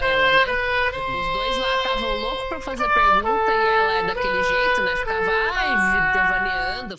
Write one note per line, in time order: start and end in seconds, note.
0.00 0.46 C5
0.46 0.92 B4
0.92 2.76 C5
2.78 3.23 D5
3.23 4.15 A4
4.15 5.05 B4
5.05 5.52 A4
5.54 6.91 F#4